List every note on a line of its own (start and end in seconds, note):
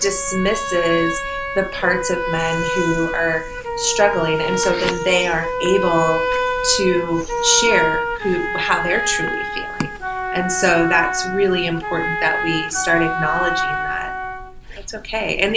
0.00 1.81 C#5
1.81 3.63 B4
3.64 5.42 A#4
5.42 7.24 B4
7.28 8.19 A#4
8.19 9.99 G#4
9.99 11.81 F#4
11.81 12.72 G#4
12.72 14.54 F#4